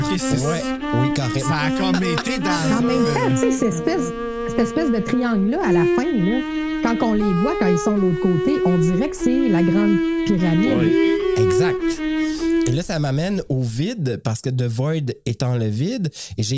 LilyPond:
\new Staff \with { instrumentName = "viola" } { \time 4/4 \tempo 4 = 150 d'8 c'8 ais8 c'8 d'4 dis'8 d'8 | c'4 ais8 c'8 d'8 c'8 ais4 | c'4 ais2.~ | ais2 f'4 dis'4~ |
dis'2 gis'2 | fis'2. e'4~ | e'2 dis'4 e'4 | fis'4. e'8 dis'4 e'4 | }